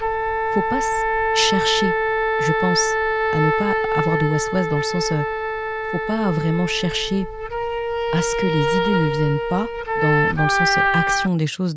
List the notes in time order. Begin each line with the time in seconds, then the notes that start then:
0.00 A4
7.50 A#4
9.86 A4
10.36 G4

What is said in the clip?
faut pas chercher, je pense, à ne pas avoir de was-was dans le sens, euh, faut pas vraiment chercher à ce que les idées ne viennent pas dans, dans le sens action des choses